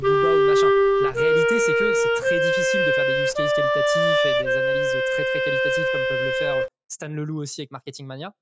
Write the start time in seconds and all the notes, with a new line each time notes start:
0.02 G4
1.14 A#4
2.22 C5
3.34 D5
4.44 C5